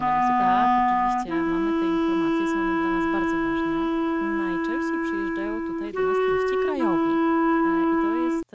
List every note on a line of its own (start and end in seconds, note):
0.00 1.26 B3
1.27 5.92 E4
5.93 6.76 F#4
6.76 8.43 E4